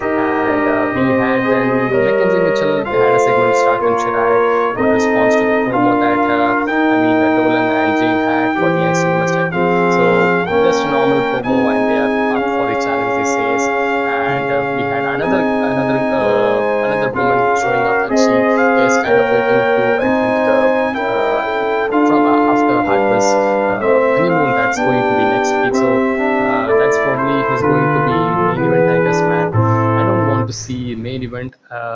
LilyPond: <<
  \new Staff \with { instrumentName = "trumpet" } { \time 4/4 \tempo 4 = 63 dis''2. f''4 | cis''4 dis''4 f''4 g''4~ | g''2 f''4 g''4 | gis''4 f''2. |
gis''2 f''4 dis''8 f''8 | g''4 gis''4 g''4 f''4~ | f''4 e''8 f''8 g''4 e''4 | d''8 c''8 b'8 a'8 b'4 a'4 | }
  \new Staff \with { instrumentName = "horn" } { \time 4/4 ais'4 c''4 cis''4 c''4 | ais'4 a'4 ais'2~ | ais'4 c''4 gis'4 ais'4 | gis'1~ |
gis'4 c''4 gis'8 ais'8 c''4 | cis''4 c''4 ais'8 a'4. | b'4 c''4 g'2 | a'2 gis'4 e'4 | }
  \new Staff \with { instrumentName = "trombone" } { \time 4/4 g'4. gis'8 ais'4 f'4~ | f'4 dis'4 f'4 dis'4~ | dis'4 g'4 c'4 cis'4 | dis'4 cis'2. |
dis'2 f'8 fis'8 gis'4 | ais'4 dis'4 e'4 f'4 | d'4 c'4 d'4 c'8 d'8 | e'4 f'4 b8 d'8 c'4 | }
  \new Staff \with { instrumentName = "tuba" } { \time 4/4 dis'8 d'8 c'4 g4 a4 | ais4 c'4 d'4 dis'4~ | dis'4 e4 f4 ais4 | c'4 cis'2 cis4 |
c'4 gis4 cis'4 c'4 | ais4 c'4 cis'4 d'4 | g4 a4 b4 c'4 | a4 d8 e16 f16 e4 a,4 | }
>>